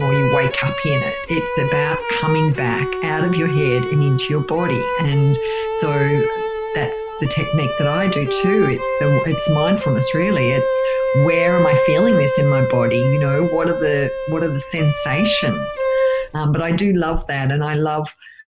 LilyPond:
\new Staff \with { instrumentName = "violin" } { \time 4/4 \tempo 4 = 118 b'4 cis''4. b'4. | ais'4 fis'2.~ | fis'4 b'4 a'2~ | a'2~ a'16 d''4.~ d''16~ |
d''16 g'4 c''4 d''4 c''8.~ | c''1~ | c''1~ | c''4 d''2 c''4 | }